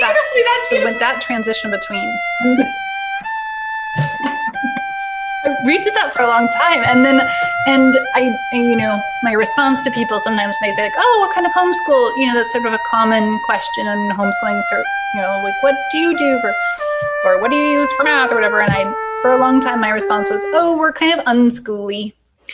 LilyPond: \new Staff \with { instrumentName = "trumpet" } { \time 4/4 \tempo 4 = 93 e''2. f''4 | g''4 a''2 g''4~ | g''4. f''2~ f''8~ | f''8 g''2 a''4.~ |
a''2~ a''8 ais''4.~ | ais''2 f''4 g''4~ | g''4 f''4 d''4 c''4 | ais'4 a'2 g'4 | }